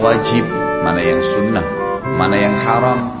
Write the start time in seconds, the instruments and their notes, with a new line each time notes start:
0.00 tuba D3, trombone F#4, horn A4, trumpet D5
0.23 tuba E3, trombone G4
0.48 tuba F#3, horn D4, trombone A4
0.99 tuba G3, trombone G4, horn C5
1.50 horn B4
1.77 trombone F4
2.01 tuba C3, trombone E4, horn G4, trumpet C5